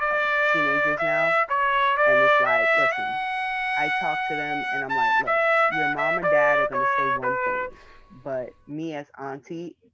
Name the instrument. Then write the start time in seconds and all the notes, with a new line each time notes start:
trumpet
0.00 D5
0.98 E5
1.49 C#5
1.97 D5
2.45 E5
2.92 F#5
4.88 A5
5.26 E5
5.71 F#5
5.97 E5
6.22 D5
6.72 C#5
7.23 B4